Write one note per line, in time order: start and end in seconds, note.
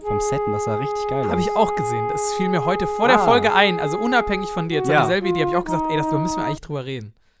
0.00 4.67 G#4
4.67 5.13 F#4
5.17 5.62 F4
5.62 6.56 D#4